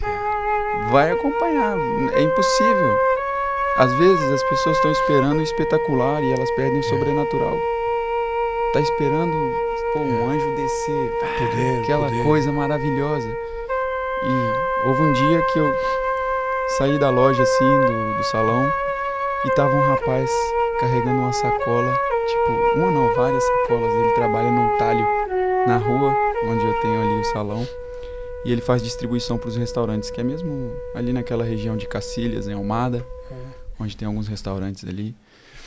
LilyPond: \new Staff \with { instrumentName = "flute" } { \time 4/4 \tempo 4 = 57 gis'4 ais'4 c''4 cis''4 | c''4 ais'2.~ | ais'1~ | ais'4 c''2. |
cis''8 c''8 cis''4. c''8 ais'4 | gis'8 cis''8 ais'4 b'8 ais'8 gis'4 | fis'8 gis'8 ais'4 b'2~ | b'1 | }